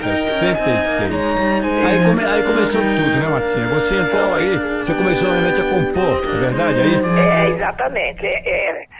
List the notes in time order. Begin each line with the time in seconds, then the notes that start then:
0.00 D#4 A#4 D#5 G5
0.30 C#4
0.53 C4 D#4 G#5
0.85 A#3
1.09 G#3 C#5 A#5
1.37 G3
1.62 G#3 C5 G#5
1.90 F3
2.16 A#3 D4 A#4 F5
2.44 G#3
2.71 G3 D#4 G5
3.00 D#3
3.24 A#3 D4 F5
4.60 G#4
4.85 B3 G4 G5
5.93 C4 D#5
6.22 A#3 D4
6.50 G#3 D#4 C5
6.77 G3
7.02 F3 G#4 D5
7.31 E3 G4 B4
7.45 G#4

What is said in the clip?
66. Aí, come, aí começou tudo, né, Matinha? Você então Foi. aí, você começou realmente a compor, é verdade aí? É, exatamente. É, é.